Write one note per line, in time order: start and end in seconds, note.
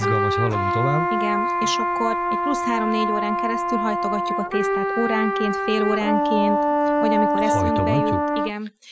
0.01 0.51 G4
0.52 4.51 F4
4.51 6.01 G4
6.01 8.50 D4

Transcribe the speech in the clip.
Izgalmas, haladunk tovább. Igen, és akkor egy plusz három-négy órán keresztül hajtogatjuk a tésztát óránként, fél óránként, vagy amikor eszünkbe jut. Igen.